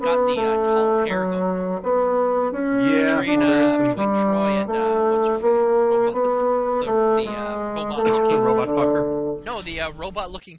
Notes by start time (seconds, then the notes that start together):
0.00 B3
0.35 A3
1.08 F#3
1.83 B3
2.51 C#4
3.25 D4
3.96 G3
4.66 A3
5.41 A#3
6.12 B3
6.85 A3
7.24 G#3
7.95 A3
8.63 D3